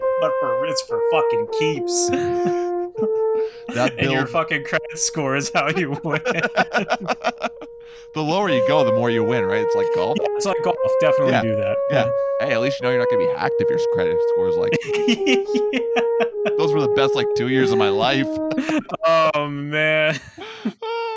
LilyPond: \new Staff \with { instrumentName = "horn" } { \time 4/4 \tempo 4 = 103 c''4. ais'4 a'8 f'4~ | f'4 a'4 ais'2~ | ais'1~ | ais'2~ ais'8 c''4 ais'8~ |
ais'4. gis'8 ais'8 c''4 cis''8~ | cis''2 b'4 ais'4~ | ais'4. gis'8 g'8 gis'8 ais'4 | gis'2 g'4 dis'4 | }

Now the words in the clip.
but for it's for fucking keeps. That and your fucking credit score is how you win. the lower you go, the more you win, right? It's like golf. Yeah, it's like golf. Definitely Yeah. do that. Yeah. Hey, at least you know you're not gonna be hacked if your credit score is like yeah. those were the best like two years of my life. Oh man.